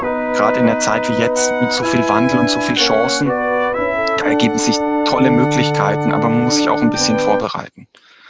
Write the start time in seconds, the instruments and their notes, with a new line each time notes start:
0.00 tuba B3, trombone D#4, trumpet B4, horn B4
1.35 trumpet F#5
1.80 trombone E4, tuba E4, trumpet G#5
2.30 tuba D4
2.75 tuba A#3, trombone C#4, horn C#5, trumpet F#5
3.24 tuba B3, trombone F#4, horn B4, trumpet D5
3.73 tuba C#4, trombone E4, trumpet E5
3.95 horn A4
4.20 trombone D4, tuba D4, trumpet F#5
5.17 tuba D3
6.48 tuba D4
6.92 tuba B3, horn B4, trumpet G5